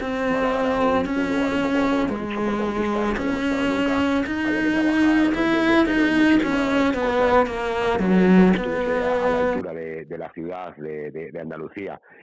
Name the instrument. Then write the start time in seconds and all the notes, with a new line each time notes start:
cello
0.00 C4
1.05 C#4
2.08 G#3
3.17 C#4
4.26 D#4
5.34 E4
5.86 D#4
6.42 C#4
6.94 B3
7.46 A#3
7.99 F#3
8.57 B3